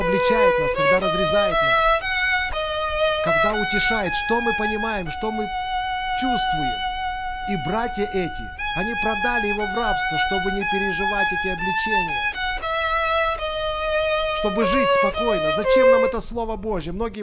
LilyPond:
\new Staff \with { instrumentName = "violin" } { \time 4/4 \tempo 4 = 119 b'4. cis''8 dis''4 e''4 | fis''4 dis''4. e''8 fis''4 | gis''2 fis''2~ | fis''1~ |
fis''4 gis''2 fis''4~ | fis''4 gis''2 a''4 | gis''8 fis''8 e''4. dis''4.~ | dis''4 cis''4 dis''4 c''4 | }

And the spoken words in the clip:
обличает нас, когда разрезает нас. Когда утешает. Что мы понимаем, что мы чувствуем. И братья эти, они продали его в рабство, чтобы не переживать эти обличения– чтобы жить спокойно. Зачем нам это Слово Божье? Многие